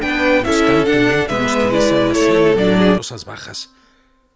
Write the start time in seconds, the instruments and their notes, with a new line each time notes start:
0.00 cello B3, viola D4, violin B4 G5
0.44 cello C#4, viola E4, violin A4 E5
0.85 viola D4, cello D4, violin F#5
1.27 cello G#3, viola B3, violin B4 E5
1.70 viola E4, violin D5
2.12 cello A3, violin A4 C#5
2.56 cello F#3, viola D4, violin D5
2.77 violin G#4